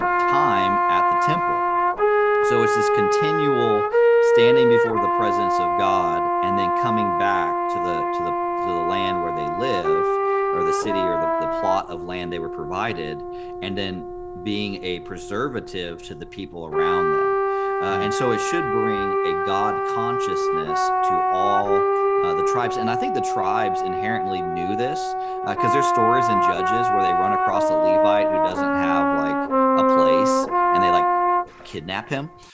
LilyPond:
\new Staff \with { instrumentName = "trombone" } { \time 4/4 \tempo 4 = 61 f'2 gis'2 | ais'4 f'2.~ | f'2 g'4 e'4 | f'1~ |
f'4 g'2.~ | g'4 fis'4 g'4 fis'4~ | fis'2 f'4 fis'4 | dis'4 cis'4 c'4 f'4 | }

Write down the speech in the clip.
time at the temple. So it's this continual standing before the presence of God and then coming back to the to the to the land where they live or the city or the, the plot of land they were provided and then being a preservative to the people around them uh, mm-hmm. and so it should bring a god consciousness to all uh, the tribes and i think the tribes inherently knew this because uh, there's stories in judges where they run across a levite who doesn't have like a place and they like kidnap him